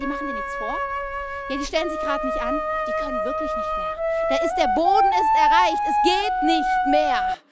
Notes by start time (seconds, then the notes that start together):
0.00 C#5
1.73 D#5
3.96 E5
4.50 F#5
4.83 G5
5.10 A5
5.67 G#5
6.22 F#5